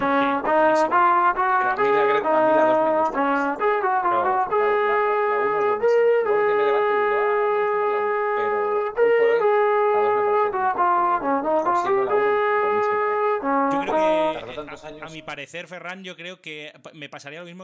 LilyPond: \new Staff \with { instrumentName = "trombone" } { \time 4/4 \tempo 4 = 134 cis'4 dis'4 f'4 fis'4 | gis'4 dis'2 cis'4 | gis'8 fis'8 f'8 fis'8 gis'2~ | gis'4 ais'4 gis'2~ |
gis'1 | ais'4 gis'2~ gis'8 fis'8 | f'4 cis'8 dis'8 f'8 g'8 gis'4~ | gis'2 cis'4 dis'4 | }